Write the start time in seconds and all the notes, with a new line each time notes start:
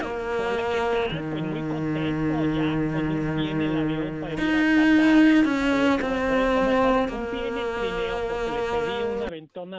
0.00 A#3
1.11 D#3
4.37 D#4
5.44 C#4
6.01 C4
7.08 A#3